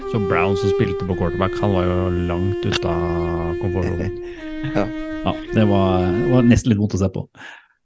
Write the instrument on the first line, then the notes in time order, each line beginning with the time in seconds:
viola
0.00 G4
1.10 F4
4.36 D#4
5.46 F4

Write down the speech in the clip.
Så Brown som spilte på quarterback, han var jo langt ute av komfortsonen. Ja, det var, var nesten litt vondt å se på.